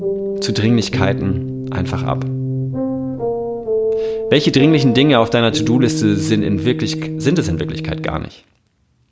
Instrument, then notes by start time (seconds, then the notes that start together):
tuba
0.00 G3
0.92 C3
2.73 C4
3.19 A#3
3.64 A3
4.57 A#3
5.50 D#3